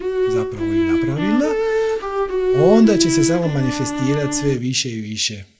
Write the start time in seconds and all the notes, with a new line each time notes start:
0.00 F#4
0.58 E4
1.16 D4
1.42 A4
2.01 G4
2.29 F#4
2.83 E4
3.43 D4